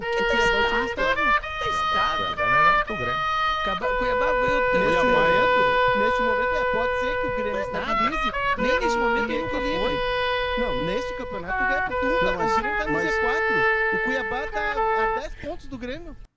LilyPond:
\new Staff \with { instrumentName = "oboe" } { \time 4/4 \tempo 4 = 126 ais'2 c''8 d''8 dis''4~ | dis''4 d''4 dis''2 | b'1~ | b'1~ |
b'8 e''8 dis''8 cis''8 b'8 ais'4 b'8~ | b'1 | fis'4 b'4 a'8 gis'8 a'4~ | a'2~ a'8 gis'8 a'4 | }